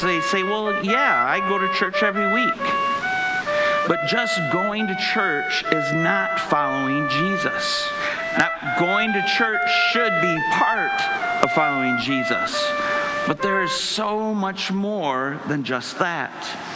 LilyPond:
\new Staff \with { instrumentName = "trumpet" } { \time 4/4 \tempo 4 = 139 cis''4. d''8 e''4 cis''4~ | cis''8 d''8 e''4 cis''4 fis''4 | d''4 e''2 fis''4~ | fis''4 e''2 d''4~ |
d''2. e''4 | f''4 g''4 f''4 e''4 | a''4 g''4 f''2 | e''4 d''2 c''4 | }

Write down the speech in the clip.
they say, Well, yeah, I go to church every week. But just going to church is not following Jesus. Now, going to church should be part of following Jesus. But there is so much more than just that.